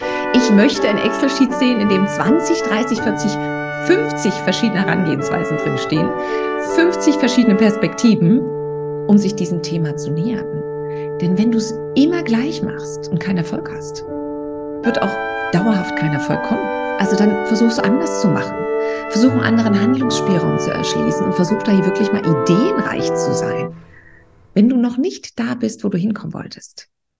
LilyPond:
<<
  \new Staff \with { instrumentName = "trumpet" } { \time 4/4 \tempo 4 = 81 b'4 a'4 d''4 e''4 | fis''2. e''4 | d''4 e''2 fis''4~ | fis''1~ |
fis''1 | g''4 fis''4 g''4 fis''4 | e''2. d''4~ | d''4 b'4 a'4 g'4 | }
  \new Staff \with { instrumentName = "horn" } { \time 4/4 fis'4 e'4 a'2~ | a'2.~ a'8 g'8 | fis'4 b'4 a'2~ | a'1~ |
a'1~ | a'2 b'4 fis'4 | b'4 a'4. g'8 fis'4 | a'4 g'4 e'2 | }
  \new Staff \with { instrumentName = "trombone" } { \time 4/4 d'4 cis'4 d'4. cis'8 | d'2. cis'4 | d'2 cis'4 d'4~ | d'1~ |
d'1 | e'4 d'2.~ | d'2 cis'4 a4 | d'2 c'4 b4 | }
  \new Staff \with { instrumentName = "tuba" } { \time 4/4 b8 a8 g4 fis8 d8 a4 | d2 fis8 g8 a4 | b8 a8 g4 a4 d4~ | d1~ |
d2. d'4 | cis'4 d'4 b4 a4 | g4 a4 a,4 d4 | fis4 g4 a4 e4 | }
>>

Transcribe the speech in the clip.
Ich möchte ein Excel-Sheet sehen, in dem 20, 30, 40, 50 verschiedene Herangehensweisen drinstehen, 50 verschiedene Perspektiven, um sich diesem Thema zu nähern. Denn wenn du es immer gleich machst und keinen Erfolg hast, wird auch dauerhaft kein Erfolg kommen. Also dann versuch's anders zu machen. Versuch einen anderen Handlungsspielraum zu erschließen und versuch da hier wirklich mal ideenreich zu sein. Wenn du noch nicht da bist, wo du hinkommen wolltest,